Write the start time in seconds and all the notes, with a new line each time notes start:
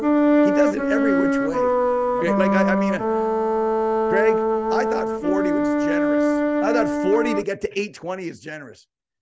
0.00 D4
0.76 C#4
1.51 B3
2.25 G3
2.98 A3
5.20 D4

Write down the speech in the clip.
he does it every which way. Like I, I mean, uh, Craig, I thought 40 was generous. I thought 40 to get to 820 is generous.